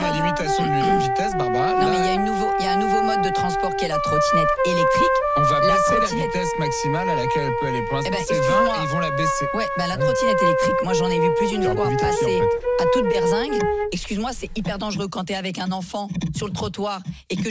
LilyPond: \new Staff \with { instrumentName = "flute" } { \time 4/4 \tempo 4 = 138 d'4 g'2 fis'4~ | fis'4 g'2.~ | g'4 d''4. c''4. | d''2 ais'2~ |
ais'2. c''4 | cis''2. c''4~ | c''4 ais'4. fis'8 gis'4 | ais'4 b'4 ais'4 gis'4 | }